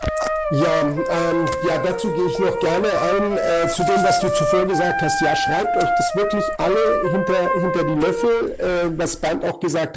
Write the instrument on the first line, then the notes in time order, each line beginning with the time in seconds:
flute
0.00 D#5
0.45 D5
0.95 C5
1.88 A#4
2.81 D5
3.29 E5
3.77 F5
4.20 D5
4.71 G5
5.63 F5
6.09 D#5
6.59 D5
7.03 C5
7.99 A#4